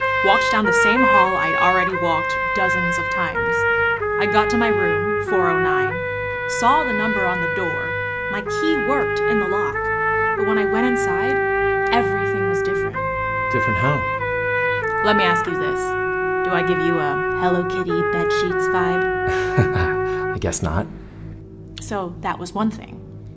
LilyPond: \new Staff \with { instrumentName = "trumpet" } { \time 4/4 \tempo 4 = 94 c''4 ais'8 c''8 cis''4 c''4~ | c''4~ c''16 ais'4 gis'4.~ gis'16~ | gis'16 fis'4 b'2~ b'8.~ | b'4~ b'16 gis'2 a'8.~ |
a'16 g'2.~ g'8.~ | g'16 c''2 b'4 a'8.~ | a'16 fis'2.~ fis'8. | gis'4 fis'2. | }